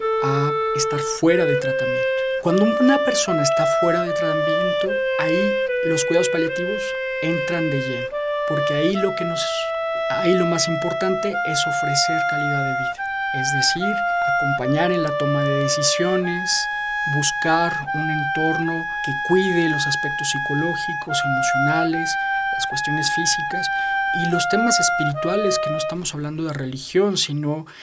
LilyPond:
\new Staff \with { instrumentName = "clarinet" } { \time 4/4 \tempo 4 = 74 a'4. b'8 c''4 d''4 | e''4 d''4 c''4 b'4 | c''2 d''4 e''4~ | e''2 f''2 |
g''4 f''4 d''2 | gis''2 g''4 gis''4~ | gis''2 f''4 g''4 | gis''4 g''4 f''4 dis''4 | }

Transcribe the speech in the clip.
a estar fuera de tratamiento. Cuando una persona está fuera de tratamiento, ahí los cuidados paliativos entran de lleno, porque ahí lo que nos ahí lo más importante es ofrecer calidad de vida, es decir, acompañar en la toma de decisiones, buscar un entorno que cuide los aspectos psicológicos, emocionales, las cuestiones físicas y los temas espirituales, que no estamos hablando de religión, sino